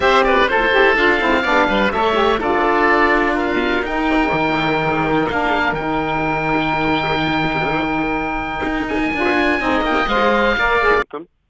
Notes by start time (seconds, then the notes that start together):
0.00 C4 G4 C5 E5
0.24 B4 D5
0.47 F4 A4 C5
0.71 E4 G4
0.95 D4 F4 F5
1.19 C4 E4
1.41 B3 D4 D5
1.68 G3 B4
1.91 A3 A4 C#5 E5
2.12 G4
2.39 D4 F4 A4 D5
3.34 A#4 F5
3.82 D#4 G5
4.32 D#3
5.29 A#3 D4 F5
5.72 D#3 D#4 G5
8.62 D#4
8.88 G#5
9.13 D4 F4
9.59 C4 D#4 D#5
9.81 A#3 G5
10.07 G#3 C5 F5
10.56 A#3 A#4 D5
10.80 G#4